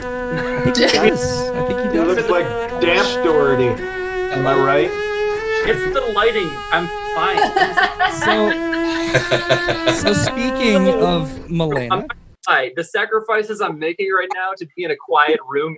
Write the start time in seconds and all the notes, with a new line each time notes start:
0.00 B3
2.16 A#3
2.69 B3
3.77 F#4
4.85 G#4
5.38 A4
5.67 F#4
5.92 G#4
8.08 E4
9.18 F4
9.71 E4
10.00 D4
10.27 C4